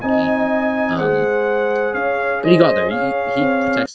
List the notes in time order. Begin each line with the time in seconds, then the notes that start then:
0.00 C4 D#4 D#5 G#5
0.97 G#3 G#4 C5 F#5
1.93 C#4 C#5 F5
2.43 C5 D#5
2.90 C#5 F5
3.39 C4